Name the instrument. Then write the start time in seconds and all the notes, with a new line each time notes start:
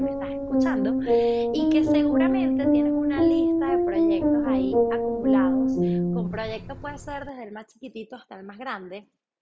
tuba
0.00 C#4
0.51 C4
1.06 A#3
1.57 D#4
1.86 D4
2.10 C4
2.63 D4
3.17 E4
3.67 F4
3.93 E4
4.20 D4
4.45 C4
4.72 A#3
5.23 C4
5.75 F3